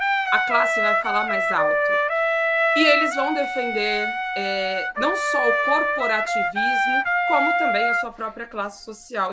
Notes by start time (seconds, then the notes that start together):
0.00 G5
0.26 F#5
0.50 E5
1.04 F#5
1.28 E5
1.57 D5
2.09 E5
3.11 F#5
4.95 D5
5.99 E5
6.26 F5
6.54 G5
7.04 F5